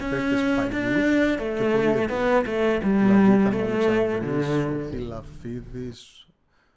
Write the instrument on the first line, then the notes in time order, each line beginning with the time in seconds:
cello
0.00 C#4
0.72 D4
1.38 A3
2.09 B3
2.46 A3
2.83 G3
3.52 A3
4.21 D3